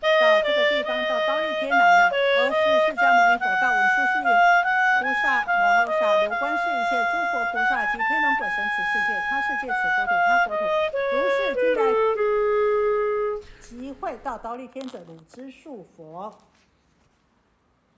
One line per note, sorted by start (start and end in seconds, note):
0.02 0.43 D#5
0.43 0.84 D5
0.84 1.67 D#5
1.69 2.11 F5
2.11 2.49 C#5
2.49 2.91 D#5
2.96 3.38 F5
3.39 4.23 F#5
4.23 4.64 F5
4.64 5.02 F#5
5.02 5.44 G#5
5.46 5.86 F5
5.86 6.28 D#5
6.29 7.54 F5
7.54 7.75 F#5
7.75 7.96 G#5
7.97 8.39 A5
8.40 9.65 G#5
9.67 10.06 F#5
10.06 10.48 F5
10.48 10.90 D#5
10.93 11.55 C#5
11.55 11.76 B4
11.76 12.15 A4
12.15 13.41 G#4